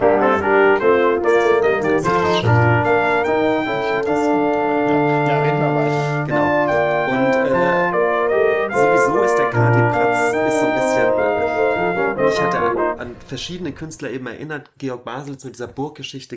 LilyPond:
<<
  \new Staff \with { instrumentName = "trumpet" } { \time 4/4 \tempo 4 = 148 g'8 a'8 ais'4 c''4 d''4 | dis''8 d''8 c''4 ais'4 f''4 | g''2 f''2~ | f''2.~ f''8 a''8~ |
a''8 g''2 a''4 d''8~ | d''8 dis''4 f''4 d''4 ais'8~ | ais'8 f''4 g''2 f''8~ | f''2 dis''4 cis''8 c''8 | }
  \new Staff \with { instrumentName = "horn" } { \time 4/4 d'4 g'4 f'2 | ais'8 g'8 a'4 f'4 ais'4~ | ais'4 a'2.~ | a'2.~ a'8 d''8~ |
d''4. c''2 ais'8~ | ais'4. c''4 ais'4 f'8~ | f'8 ais'2 c''4. | ais'8 c''8 a'8 ais'8 c''8 a'8 f'4 | }
  \new Staff \with { instrumentName = "trombone" } { \time 4/4 ais8 c'8 d'4 c'4 ais4~ | ais4 f'8 dis'8 d'2 | dis'4 e'4 d'2~ | d'2.~ d'8 f'8~ |
f'4. e'4 f'4.~ | f'8 g'4 f'2 d'8~ | d'4. dis'2~ dis'8~ | dis'4. cis'8 c'8 f'4 dis'8 | }
  \new Staff \with { instrumentName = "tuba" } { \time 4/4 g2 a4 ais8 a8 | g8 dis8 f4 ais,4 ais4 | dis'4 cis'4 d'2 | d2.~ d8 d'8~ |
d'8 ais4 c'4 f4 ais8~ | ais8 a8 g8 a4 ais4 ais,8~ | ais,8 ais4 dis'8 d'8 c'8 ais8 gis8 | ais8 a8 f8 g8 a8 f8 ais4 | }
>>